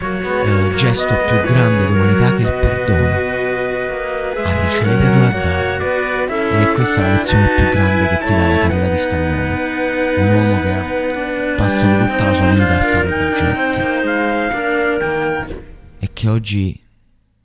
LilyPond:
<<
  \new Staff \with { instrumentName = "trumpet" } { \time 4/4 \tempo 4 = 124 cis''2 dis''4 cis''4~ | cis''4 dis''2.~ | dis''4 e''4 fis''2 | d''4 e''4 fis''8 g''8 a''4 |
gis''4 a''4 fis''2~ | fis''1 | g''2 f''4 g''4~ | g''4 f''2 g''4 | }
  \new Staff \with { instrumentName = "clarinet" } { \time 4/4 fis'2~ fis'8 b'4. | ais'4 b'2.~ | b'2 ais'4 cis''4 | b'4 a'2 b'4~ |
b'4 cis''4 b'2~ | b'1~ | b'4 c''4. ais'4. | c''2 ais'2 | }
  \new Staff \with { instrumentName = "cello" } { \time 4/4 ais8 b8 cis'8 ais8 b4 gis'4 | fis'1~ | fis'4 gis'4 cis'4 fis'4~ | fis'4 e'4 d'8 e'8 fis'4 |
e'2 dis'2~ | dis'2. d'4~ | d'4 dis'4 f'4 dis'4~ | dis'2 d'4 ais4 | }
  \new Staff \with { instrumentName = "cello" } { \time 4/4 fis8 gis8 ais8 fis8 b8 gis8 e8 cis8 | fis4 b,2. | ais4 gis4 fis4 ais4 | b4 cis'4 d'4 dis'4 |
e'4 a4 b2~ | b1 | g4 c'4 d'4 dis'8 d'8 | c'8 ais8 gis4 ais4 dis4 | }
>>